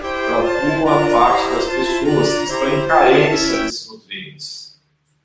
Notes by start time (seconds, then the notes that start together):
0.00 E4 G4 C5 G5
0.39 F4
0.45 A5
0.65 E4
0.82 D4 F4 A#4 A#5
1.24 E4 G4 C5
1.67 F4 A5
1.85 E4
2.04 D4 D5 A#5
2.47 E4 G4 C5
2.88 F4 A5
3.08 D5
3.29 C#4 E4 E5
3.51 G5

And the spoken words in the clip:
para boa parte das pessoas que estão em carência desses nutrientes.